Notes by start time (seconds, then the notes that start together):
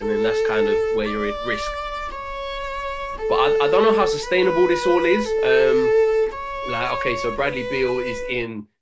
0.00 A4
1.04 D5
2.11 C#5
3.18 A4
4.22 B4
5.25 A4
6.32 C#5
7.37 B4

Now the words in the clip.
And then that's kind of where you're at risk. But I, I don't know how sustainable this all is. Um, like, okay, so Bradley Beal is in